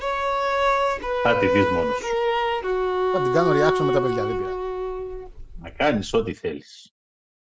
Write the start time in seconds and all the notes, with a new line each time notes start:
0.00 C#5
1.02 B4
2.01 A#4
2.62 F#4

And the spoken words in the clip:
Θα τη δεις μόνος σου. Θα την κάνω reaction με τα παιδιά, δεν πειράζει. Να κάνεις ό,τι θέλεις.